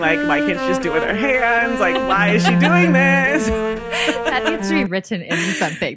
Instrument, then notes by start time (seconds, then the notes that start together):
cello
0.02 D4
0.54 C4
0.82 A#3
1.10 A3
1.34 A#3
1.61 C4
2.15 F3
3.25 A3
3.77 A#3
4.32 A3
4.59 G3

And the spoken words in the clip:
Like, why can't she just do it with her hands? Like, why is she doing this? that needs to be written in something.